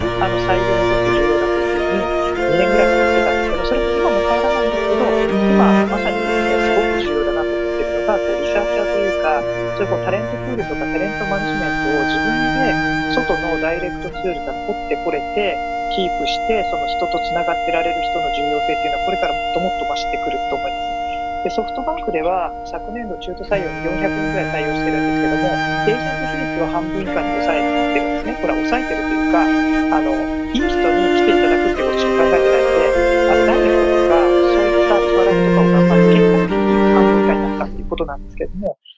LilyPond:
<<
  \new Staff \with { instrumentName = "violin" } { \time 4/4 \tempo 4 = 51 d''4. dis''8 f''4 d''4~ | d''8 dis''8 f''4 d''2~ | d''4 g''2. | f''1~ |
f''1 | g''2. f''4 | g''2 f''4 dis''4 | f''8 dis''8 d''4 c''4 ais'4 | }
  \new Staff \with { instrumentName = "violin" } { \time 4/4 ais'2 c''4 ais'4~ | ais'4 c''4 ais'2~ | ais'1~ | ais'1~ |
ais'1~ | ais'1~ | ais'2. c''4~ | c''4. ais'4 a'8 g'4 | }
  \new Staff \with { instrumentName = "viola" } { \time 4/4 f'1 | g'4 f'2.~ | f'4 dis'2. | d'1~ |
d'1 | dis'2. d'4 | dis'2 f'4 g'4 | f'2~ f'8 dis'8 d'4 | }
  \new Staff \with { instrumentName = "cello" } { \time 4/4 ais,4 ais4 a4 ais4 | a8 g8 a4 ais2 | ais,4 dis2. | ais1~ |
ais1 | dis2. ais4 | dis'2 d'4 c'8 ais8 | a4 ais4 f4 g4 | }
>>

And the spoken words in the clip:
あの採用にとって重要だというふうに 2年ぐらい前言ってたんですけど、それも今も変わらないんですけど、今まさにですね、すごく重要だなと思ってるのが、こうリサーチャーというか、そういうこうタレントプールとかタレントマネジメントを自分で外のダイレクトツールから掘ってこれて、キープして、その人とつながってられる人の重要性っていうのは、これからもっともっと増してくると思います。でソフトバンクでは、昨年度中途採用に400人くらい採用してるんですけども、エージェント比率は半分以下に抑えてるんですね。これは抑えてるというか、あの、いい人に来ていただくっていうことしか考えてないので、あの、ダイレクトとか、そういったリファラルとかを頑張って、結果的に半分以下になったっていうことなんですけども、